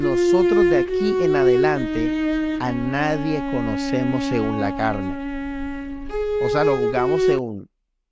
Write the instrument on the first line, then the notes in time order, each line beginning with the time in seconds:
viola
0.00 F4
0.87 F#4
1.74 D#4
2.62 C#4
6.09 G#4
6.95 F#4